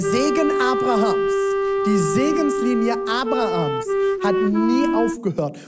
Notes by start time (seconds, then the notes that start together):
0.00 G4
3.23 A4
3.85 G4
4.17 F#4
4.50 E4